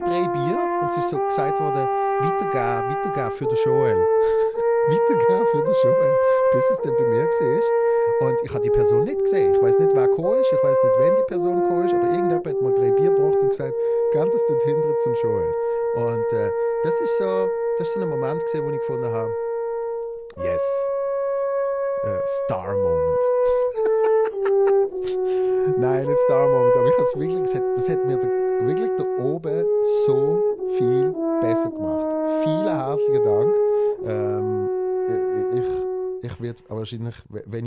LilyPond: \new Staff \with { instrumentName = "horn" } { \time 4/4 \tempo 4 = 53 f'4 g'2 a'4 | ais'4 c''4 ais'4. gis'8 | g'4 c''4 f'4 g'4 | ais'1~ |
ais'2 cis''2 | b'4 a'8 g'8 fis'4 b'4 | fis'2 gis'4 fis'8 e'8 | dis'4 gis'4 fis'2 | }